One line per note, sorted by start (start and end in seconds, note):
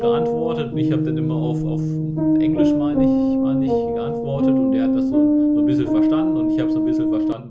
0.00 0.71 A#3
0.71 2.16 D#3
2.16 2.53 D#4
2.56 2.92 D4
2.94 3.67 C4
3.67 4.39 A#3
4.39 5.11 C4
5.11 5.84 D4
5.86 7.32 D#4